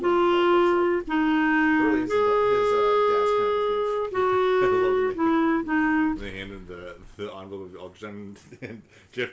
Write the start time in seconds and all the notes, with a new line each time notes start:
0.00 F4
1.07 D#4
2.06 G#4
4.11 F#4
5.14 E4
5.63 D#4